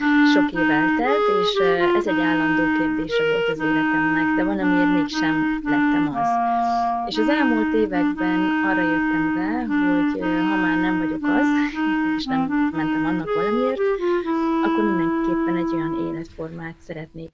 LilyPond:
\new Staff \with { instrumentName = "clarinet" } { \time 4/4 \tempo 4 = 118 d'4 dis'4 gis'4 g'8 f'8 | dis'2 ais'4 dis'4~ | dis'4 d'4 dis'4 d'4 | ais2 dis'4. d'8 |
dis'2. d'4 | dis'2 d'4 dis'4 | c'8 d'8 dis'4 gis'4 g'8 f'8 | e'1 | }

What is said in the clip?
sok év eltelt, és ez egy állandó kérdése volt az életemnek, de valamiért mégsem lettem az. És az elmúlt években arra jöttem rá, hogy ha már nem vagyok az, és nem mentem annak valamiért, akkor mindenképpen egy olyan életformát szeretnék